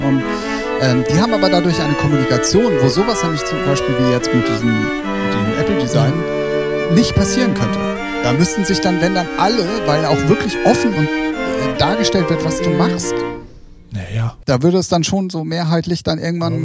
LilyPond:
<<
  \new Staff \with { instrumentName = "violin" } { \time 4/4 \tempo 4 = 143 e''2. fis''4 | a''4 e''4 b'4 e''4~ | e''4 d''4 e''4 fis''4 | e''4. d''2~ d''8~ |
d''2 dis''4 f''4 | g''2. dis''4 | f''8 g''8 gis''4 g''4 f''8 dis''8 | d''4 c''2 ais'4 | }
  \new Staff \with { instrumentName = "violin" } { \time 4/4 e'4 a'2. | cis''4 a'4 gis'4 ais'8 b'8 | cis''4. b'8 a'8 g'8 fis'4 | b'4 a'4 fis'2~ |
fis'4 g'4 ais'2~ | ais'2. gis'4~ | gis'4 ais'2 c''4 | ais'2 a'4 f'4 | }
  \new Staff \with { instrumentName = "viola" } { \time 4/4 cis'8 b8 cis'8 d'8 e'8 cis'8 d'4 | e'2~ e'8 fis'8 g'4 | fis'2 e'4 d'4~ | d'4 cis'4 a2~ |
a4 ais4 g'4 d'4 | dis'1 | cis'8 dis'8 f'4 dis'4 c'4 | d'8 f'8 g'8 c'8 f'8 dis'8 d'4 | }
  \new Staff \with { instrumentName = "cello" } { \time 4/4 a8 gis8 a8 b8 cis'8 a8 d'4 | a8 b8 cis'8 d'8 e'8 d'8 cis'8 b8 | ais8 fis8 b4 cis'4 d'4 | g4 a4 d2~ |
d4 g2 ais4 | dis'2 cis'4 c'4 | cis'4 d'4 dis'4 a4 | ais4 dis4 f4 ais,4 | }
>>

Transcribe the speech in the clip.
Und ähm, die haben aber dadurch eine Kommunikation, wo sowas nämlich zum Beispiel wie jetzt mit diesem, mit diesem Apple-Design nicht passieren könnte. Da müssten sich dann, wenn dann alle, weil auch wirklich offen und äh, dargestellt wird, was du machst, Naja. da würde es dann schon so mehrheitlich dann Aber irgendwann.